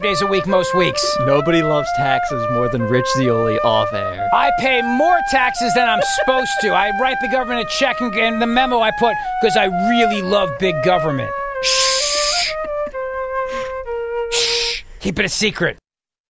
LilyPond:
\new Staff \with { instrumentName = "flute" } { \time 4/4 \tempo 4 = 130 d''4 c''4 d''4 e''4 | f''4 d''4 c''4 d''4~ | d''8 dis''8 f''4 g''2 | f''4 g''2. |
dis''2. gis''4 | fis''4 f''4 cis''4 dis''4 | cis''4 c''4 d''8. f''16 dis''8 d''8 | c''2 ais'2 | }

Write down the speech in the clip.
days a week, most weeks. Nobody loves taxes more than Rich Zeoli off air. I pay more taxes than I'm supposed to. I write the government a check and, and the memo I put because I really love big government. Keep it a secret.